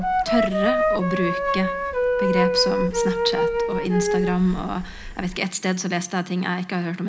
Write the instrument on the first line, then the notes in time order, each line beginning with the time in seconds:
flute
0.00 F#5
0.25 E5
0.50 D#5
0.99 C#5
1.93 B4
2.92 A#4
3.88 G#4